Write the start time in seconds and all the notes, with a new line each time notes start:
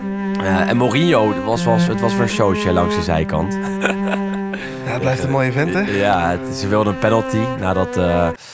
0.00 G3
0.75 C4
1.55 F3
1.91 G3
2.31 G#3
3.05 G3
4.58 C3
6.85 C4
7.59 B3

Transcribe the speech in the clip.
En Mourinho, het was, was, het was weer een showtje langs de zijkant. Ja, het blijft een mooie vent, hè? Ja, het, ze wilden een penalty nadat